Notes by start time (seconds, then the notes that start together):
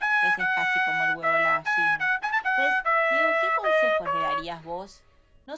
0.00 G#5
0.38 F#5
1.22 E5
1.65 G#5
1.99 F#5
2.21 G#5
2.32 A5
2.44 F#5
2.84 E5
3.63 D#5
4.06 C#5